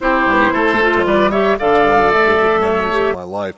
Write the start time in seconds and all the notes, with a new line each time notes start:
0.00 C4 E4 G4 C5
0.29 B3
0.52 A3 A4
0.81 F4
1.04 G3 B4 D5
1.30 G4 C#5 E5
1.58 D3 A4 D5 F5
2.11 A3 E5
2.61 C#5
2.91 G4